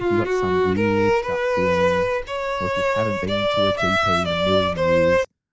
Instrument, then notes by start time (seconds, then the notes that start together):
violin
0.00 F4
0.25 F#4
0.76 A#4
1.22 B4
2.26 C#5
3.27 D5
3.77 E5
4.25 D5
4.76 C5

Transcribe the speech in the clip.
If you got some weird gut feeling, or if you haven't been to a GP in a million years,